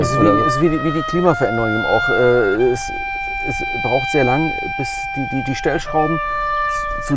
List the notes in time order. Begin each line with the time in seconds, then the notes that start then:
0.00 D5
0.64 D#5
1.28 F5
2.58 G5
5.85 D5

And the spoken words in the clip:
Es ist wie, so. ist wie, die, wie die Klimaveränderung eben auch. Äh, es, es braucht sehr lang, bis die, die, die Stellschrauben zu